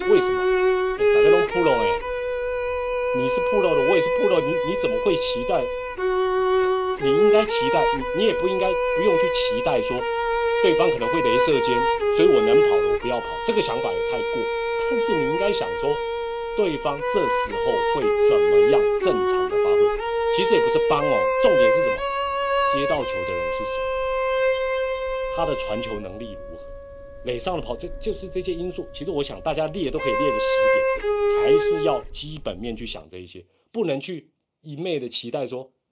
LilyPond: \new Staff \with { instrumentName = "violin" } { \time 4/4 \tempo 4 = 60 fis'4 gis'8 ais'8 b'2~ | b'2 fis'4 gis'8 ais'8 | b'2 ais'4 b'8 ais'8 | gis'4 ais'2.~ |
ais'4 b'8 ais'8 gis'4 fis'8 gis'8 | ais'4 c''4 cis''4 c''4~ | c''2 cis''2~ | cis''2 c''4 gis'4 | }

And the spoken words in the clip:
为什么？哎，打个龙 pro 哎，你是 pro 的，我也是 pro，你你怎么会期待？你应该期待你，你也不应该不用去期待说对方可能会镭射尖，所以我能跑了，我不要跑，这个想法也太过。但是你应该想说。对方这时候会怎么样正常的发挥？其实也不是帮哦， 重点是什么？接到球的人是谁？他的传球能力如何？垒上的跑，这就是这些因素。其实我想大家列都可以列个十点，还是要基本面去想这一些，不能去一昧的期待说，